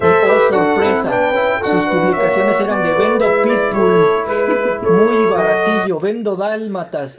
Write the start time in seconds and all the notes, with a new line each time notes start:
0.00 A3 A4 C5 E5
0.26 G4 B4
0.51 D4 F#4 A4 F#5
0.79 C4 E4
1.07 B3 D4 B4 G5
1.31 C#4 E4
1.57 F#4 A4 F#5
1.64 D4
1.86 B4
2.12 A#3 C#5 E5
2.68 B3 B4 D5
2.95 A3
3.20 G#3 E4 E5
3.48 D5
3.73 A3 A4 C#5
4.25 G#3 B4
4.82 A3 A4 C#5
5.34 F#3 F#4 D#5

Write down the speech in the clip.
Y oh, sorpresa, sus publicaciones eran de vendo pitbull, muy baratillo, vendo dálmatas.